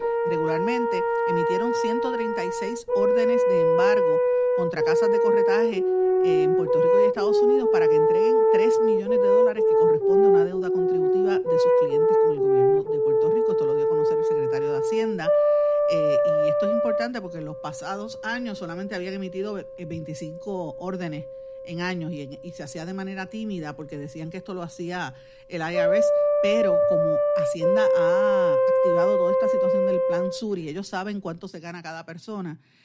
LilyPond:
\new Staff \with { instrumentName = "horn" } { \time 4/4 \tempo 4 = 63 ais'2. b'4~ | b'4 ais'4 fis'4 b'8 gis'8 | a'4. b'8 a'8 g'8 fis'4 | b'8 a'8 g'8 a'2~ a'8 |
d''2 c''2~ | c''1~ | c''2. d''4~ | d''4 c''2. | }